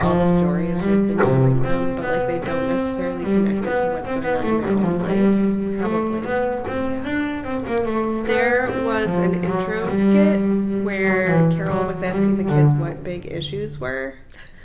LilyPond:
\new Staff \with { instrumentName = "double bass" } { \time 4/4 \tempo 4 = 149 f2 g4 c4 | c'4 b4 c'2 | g4 b4 c'8 b8 a8 g8 | f8 g2 a4 b8~ |
b8 c'4 d'4 c'8 ais8 a8~ | a8 b4 c'4 f4 fis8~ | fis8 g2. fis8 | e4 fis4 g4 d4 | }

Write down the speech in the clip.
all the stories we've been telling them, but like they don't necessarily connect it to what's going on in their own life? Probably. Yeah. There was an intro skit where Carol was asking the kids what big issues were.